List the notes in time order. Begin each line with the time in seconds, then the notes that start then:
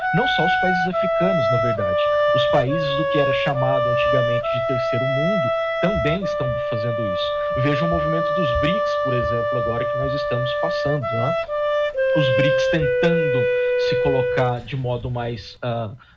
0.00 F#5
0.91 E5
1.76 D5
2.66 C#5
3.53 D5
4.42 E5
6.20 D5
11.01 E5
11.47 D5
11.94 C5
12.79 B4